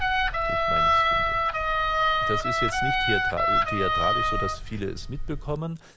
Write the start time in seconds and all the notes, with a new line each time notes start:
0.00 F#5
0.33 E5
1.53 D#5
2.43 E5
2.71 F#5
3.36 E5
3.65 D#5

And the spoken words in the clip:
durch meine Sünde. Das ist jetzt nicht theatralisch so, dass viele es mitbekommen.